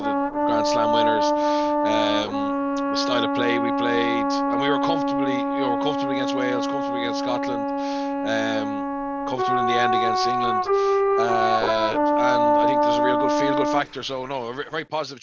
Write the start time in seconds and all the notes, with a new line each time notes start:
0.00 C#4
0.32 D4
2.30 C#4
9.37 F#4
10.65 G4
11.28 F#4
11.65 E4
11.92 D4